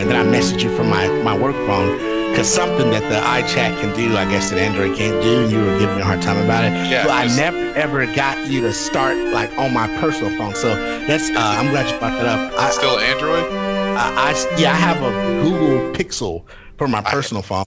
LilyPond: <<
  \new Staff \with { instrumentName = "violin" } { \time 4/4 \tempo 4 = 120 fis'4 a'2 b'4 | cis''4 d''4 f''2 | e''2 d''4 e''4 | f''1 |
g''4 ais''4. gis''8 g''4~ | g''4 f''4 g''4 gis''4 | g''4 d''4 dis''4 d''4 | dis''4 d''8 dis''16 f''16 d''4 c''4 | }
  \new Staff \with { instrumentName = "violin" } { \time 4/4 cis'4 fis'2~ fis'8 gis'8 | a'1 | ais'4 a'8 g'8 f'4 g'4 | a'2 ais'2~ |
ais'1~ | ais'2. c''8 d''8 | dis''4 d''4 c''4 b'4 | c''4. b'16 a'16 b'4 g'4 | }
  \new Staff \with { instrumentName = "viola" } { \time 4/4 a4 cis'2 d'4 | e'4 a4 d'2~ | d'4 cis'4 a4 ais4 | c'2 d'8 dis'8 f'8 d'8 |
dis'4 f'8 dis'8 f'4 dis'4~ | dis'4 ais4 dis'2 | c'4 g'2.~ | g'4 gis'8 d'8 g'8 f'8 e'4 | }
  \new Staff \with { instrumentName = "cello" } { \time 4/4 fis4. e8 d8 cis8 b,4 | a8 g8 f8 e8 d8 e8 f8 d8 | g4 a4 d4 g4 | f2 ais8 c'8 d'8 ais8 |
dis'4 d'2 dis'4~ | dis'4 d'4 dis'4 c'4~ | c'4 b4 c'4 g4 | c'4 f4 g4 c4 | }
>>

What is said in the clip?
And then I messaged you from my, my work phone because something that the iChat can do, I guess that Android can't do. And you were giving me a hard time about it. Yeah, but I never ever got you to start like on my personal phone. So that's, uh, it I'm glad you brought that up. I, Still Android? I, I, yeah, I have a Google Pixel for my I- personal phone.